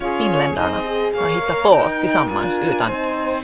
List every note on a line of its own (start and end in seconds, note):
0.00 0.55 C#4
0.00 0.54 F4
0.00 1.15 G#4
0.00 0.55 C#5
0.55 1.12 C4
0.55 0.83 D#4
0.55 1.12 D#5
0.83 1.41 G#4
1.13 1.71 A#3
1.13 1.72 C#5
1.13 1.70 F5
1.42 1.71 A#4
1.71 2.28 D#4
1.71 2.86 A#4
1.71 2.28 G5
2.28 2.86 D4
2.28 2.86 F4
2.28 3.42 G#5
2.86 3.43 C4
2.86 3.43 D#4
2.86 3.43 C5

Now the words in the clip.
finländarna har hittat på tillsammans utan